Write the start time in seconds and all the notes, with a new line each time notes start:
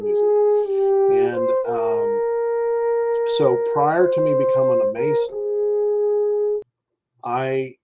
0.00 G#4
0.65 G4
1.32 C5
1.64 A#4
3.96 C5
4.95 A#4
5.31 G#4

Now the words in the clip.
music, and um, so prior to me becoming a Mason, I